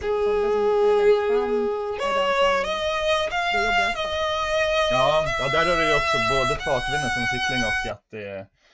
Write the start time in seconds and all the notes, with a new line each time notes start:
0.01 G#4
1.98 C#5
2.64 D#5
3.30 F5
3.95 D#5
5.25 E5
6.59 F#5